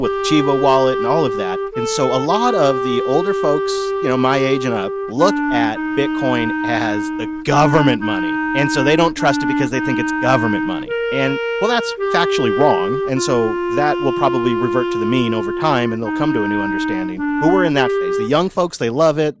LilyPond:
\new Staff \with { instrumentName = "clarinet" } { \time 4/4 \tempo 4 = 105 g'2. a'4 | g'1~ | g'4 d'4 dis'2~ | dis'4 d'4 dis'2 |
d'4 dis'2 ais'4~ | ais'4 g'2 f'4~ | f'1 | dis'2 d'4 g'4 | }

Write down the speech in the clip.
with Chivo wallet and all of that. And so a lot of the older folks, you know, my age and up, look at Bitcoin as the government money. And so they don't trust it because they think it's government money. And well, that's factually wrong. And so that will probably revert to the mean over time and they'll come to a new understanding. But we're in that phase. The young folks, they love it.